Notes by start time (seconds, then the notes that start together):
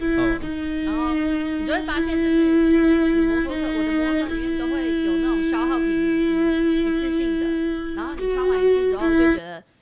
0.00 E4
0.41 D#4
1.94 E4
3.49 D#4
4.28 E4
8.18 F#4
9.00 E4